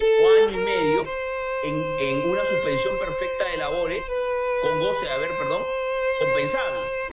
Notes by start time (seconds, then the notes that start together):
0.00 A4
0.53 A#4
1.04 C5
4.08 B4
5.06 C5